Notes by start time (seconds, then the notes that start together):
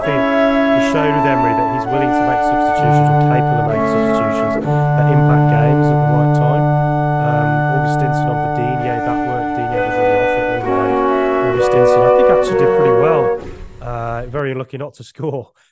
0.00 C#4 E4 C#5 E5
0.94 A4 A5
1.84 D4 F#5
2.78 D3
3.68 A3 C#4 E5
4.61 D3 D4 F#5
8.79 D4
9.70 B3 B4
10.62 A#3 C#4 F#4
11.08 E5
11.53 B3 D5
12.46 F#3 A#3 C#5